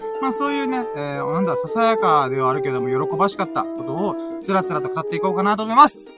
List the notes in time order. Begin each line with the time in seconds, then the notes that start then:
0.00 A4
1.14 B4
1.67 A4
2.22 G4
3.34 E4
4.45 F#4
4.99 G#4